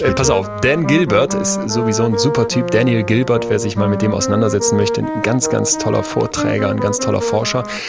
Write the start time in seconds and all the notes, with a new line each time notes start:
0.02 C4
0.22 A#3
0.41 G#3
0.82 G3
1.06 F3
1.27 G3
1.67 A3
2.10 A#3
2.49 F3
3.31 A#2
3.75 G3
4.17 C4
4.58 A#3
5.00 D#4
5.40 D#3
5.70 D#4
6.36 D4
6.57 C4
6.76 B3
6.97 C4
7.18 A#3
7.39 G#3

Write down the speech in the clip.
Äh, bitte. Pass auf, Dan Gilbert ist sowieso ein super Typ. Daniel Gilbert, wer sich mal mit dem auseinandersetzen möchte, ein ganz, ganz toller Vorträger, ein ganz toller Forscher.